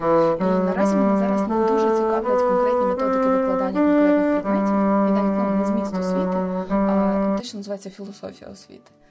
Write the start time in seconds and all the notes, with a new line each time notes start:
0.00 E3
0.39 F#3
0.76 G3
1.48 A3
2.22 B3
2.96 C4
3.73 D4
4.43 G3
5.91 F#3
6.69 G3